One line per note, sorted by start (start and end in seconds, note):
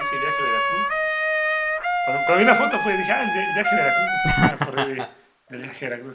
0.00 0.89 C#5
0.89 1.79 D#5
1.83 2.70 F5
2.70 3.60 G#5
3.64 4.07 F5
4.07 4.51 F#5